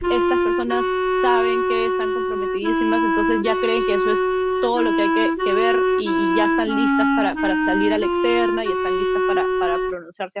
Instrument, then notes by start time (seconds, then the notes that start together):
clarinet
0.01 F4
0.66 F#4
2.62 E4
3.42 F#4
4.73 E4
5.37 F#4
6.03 E4
6.66 C#4
7.33 D#4
7.98 F4
8.62 F#4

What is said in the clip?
estas personas saben que están comprometidísimas, entonces ya creen que eso es todo lo que hay que, ver y, ya están listas para, salir a la externa y están listas para, pronunciarse